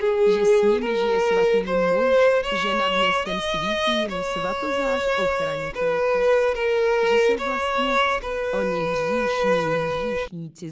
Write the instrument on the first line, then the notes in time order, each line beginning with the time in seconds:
violin
0.00 G#4
0.81 A#4
1.66 C5
2.43 C#5
3.25 D#5
4.09 C#5
5.74 B4
6.54 A#4
7.38 C#5
8.22 B4